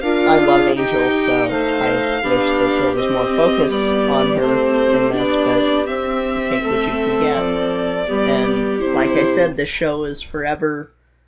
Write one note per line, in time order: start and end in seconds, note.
0.00 0.74 D4
0.00 0.76 F4
0.00 0.39 A#4
0.00 0.73 F5
0.40 0.75 G#4
0.74 1.47 D#4
0.74 2.22 D#4
0.74 1.48 G4
0.74 1.48 G5
1.48 2.22 A3
1.48 2.21 C5
1.48 2.95 F5
2.22 2.95 B3
2.22 2.96 D4
2.22 6.61 G4
2.95 3.68 C4
2.95 3.69 C4
2.95 3.70 D#5
3.68 4.40 G3
3.68 4.42 B3
3.68 4.39 D5
4.39 5.13 A3
4.39 5.12 C4
4.39 5.12 C5
5.12 5.87 B3
5.12 5.85 D4
5.12 5.86 D5
5.85 8.05 C4
5.85 6.61 C4
5.85 7.32 E5
6.61 7.35 A3
6.61 8.07 A4
7.33 8.08 F3
7.33 8.80 D5
8.07 8.82 G3
8.07 8.79 B3
8.07 9.53 G4
8.79 9.55 C3
8.79 9.52 E4
8.79 9.53 C5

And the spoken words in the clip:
i i love angel so i wish that there was more focus on her in this but you take what you can get. And like i said this show is forever